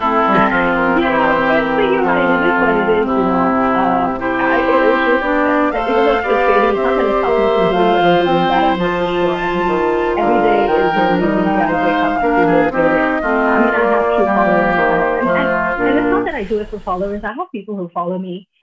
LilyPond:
<<
  \new Staff \with { instrumentName = "flute" } { \time 4/4 \tempo 4 = 118 a'4. ais'8 c''4 ais'4 | a'2 g'2~ | g'16 c''2 d''4 f''8.~ | f''4~ f''16 e''8 d''8 e''4 f''8.~ |
f''16 g''4 a''2~ a''8. | f''4 g''4 dis''8 g''8 f''4~ | f''4 dis''2 d''4~ | d''4 c''2 ais'4 | }
  \new Staff \with { instrumentName = "oboe" } { \time 4/4 e'4 f'4 g'2 | f'2 e'2~ | e'16 g'2. c''8.~ | c''16 d''4 c''2~ c''8.~ |
c''1 | ais'2. c''4 | ais'8 gis'8 g'4 f'2 | g'2 f'2 | }
  \new Staff \with { instrumentName = "clarinet" } { \time 4/4 c'1~ | c'1~ | c'16 e'2 d'4 a'8.~ | a'16 g'2. f'8.~ |
f'8. e'8 f'2~ f'8.~ | f'4. dis'16 d'16 dis'2 | d'4 dis'4 c'4 ais4~ | ais2 a4 d'4 | }
  \new Staff \with { instrumentName = "bassoon" } { \time 4/4 a8 g8 f4 e2 | f4 f,4 c2~ | c4~ c16 c'4 b4 a8.~ | a16 b4 c'4 ais4 a8 f16~ |
f16 c'4 f4.~ f16 dis4 | d4 dis8 f8 g4 gis4 | ais4 c'4 a4 ais4 | g4 dis4 f4 ais,4 | }
>>